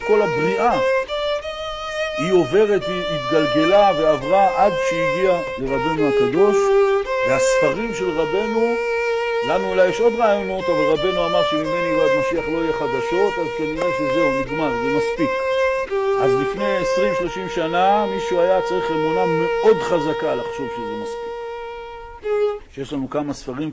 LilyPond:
\new Staff \with { instrumentName = "violin" } { \time 4/4 \tempo 4 = 85 ais'4 c''8 d''8 dis''2 | d''2 c''2 | ais'8 gis'8 g'4 c''4 ais'4~ | ais'2. c''8 d''8~ |
d''8 c''4 ais'2 c''8~ | c''8 ais'4 c''4 g'4 c''8~ | c''8 ais'2.~ ais'8~ | ais'2.~ ais'8 gis'8 | }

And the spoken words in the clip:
כל הבריאה, היא עוברת והתגלגלה ועברה עד שהגיעה לרבנו הקדוש, והספרים של רבנו, לנו אולי יש עוד רעיונות, אבל רבנו אמר שממני ועד משיח לא יהיה חדשות, אז כנראה שזהו, נגמר, זה מספיק. אז לפני 20-30 שנה מישהו היה צריך אמונה מאוד חזקה לחשוב שזה מספיק. שיש לנו כמה ספרים